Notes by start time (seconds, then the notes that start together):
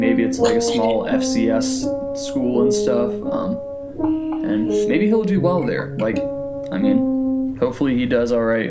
0.00 C4
0.38 A#3
1.09 C4
1.82 C#4
2.52 G#3
3.23 C#4
3.99 D#4
4.66 G#3
5.36 C#3
6.13 C#4
6.81 C4